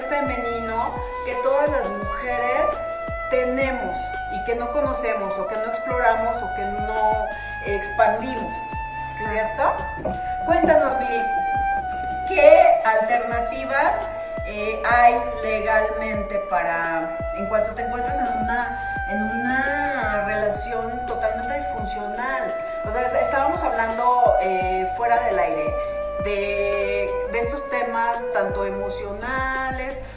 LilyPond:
\new Staff \with { instrumentName = "flute" } { \time 4/4 \tempo 4 = 66 e''4 b'4 cis''8 d''8 e''4 | fis''4 d''4 e''4 fis''4 | gis''4 a''2 fis''4 | g''4 fis''4 e''2 |
d''2~ d''8 e''4 fis''8~ | fis''8 g''2 fis''4.~ | fis''8 e''2 fis''4 d''8~ | d''4 cis''8 b'8 cis''4 b'4 | }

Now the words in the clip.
femenino que todas las mujeres tenemos y que no conocemos o que no exploramos o que no expandimos, ¿cierto? Cuéntanos, Miri, ¿qué alternativas eh, hay legalmente para, en cuanto te encuentras en una, en una relación totalmente disfuncional. O sea, estábamos hablando eh, fuera del aire de, estos temas tanto emocionales